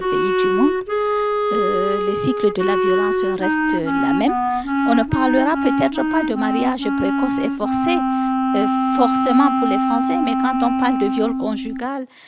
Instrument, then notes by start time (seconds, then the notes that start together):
clarinet
0.00 F#4
0.86 G#4
2.56 F#4
3.38 D#4
3.81 C#4
4.23 B3
4.63 C#4
5.07 D#4
5.49 C#4
5.91 D#4
6.31 C4
6.78 C#4
7.59 C4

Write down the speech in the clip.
pays du monde. Euh, le cycle de la violence reste la même. On ne parlera peut-être pas de mariage précoce et forcé, euh, forcément pour les Français, mais quand on parle de viol conjugal,